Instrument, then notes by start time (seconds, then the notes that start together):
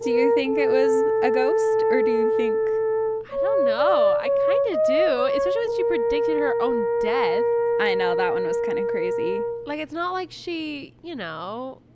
horn
0.00 A#4
0.44 A4
3.29 C#5
3.76 D5
4.22 C#5
4.71 D#5
5.15 C#5
5.64 A#4